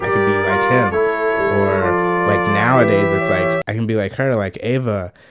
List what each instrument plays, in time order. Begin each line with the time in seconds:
0.00 tuba G3, trombone G4, horn A#4, trumpet D5
0.48 trombone F4
0.90 tuba A3, trombone E4, horn A4, trumpet C#5
1.37 tuba G3
1.80 tuba F3, trombone F4, trumpet D5
2.71 tuba E3, trombone G4, horn B4, trumpet E5
3.18 horn C#5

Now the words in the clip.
I could be like him, or like nowadays, it's like I can be like her, like Ava.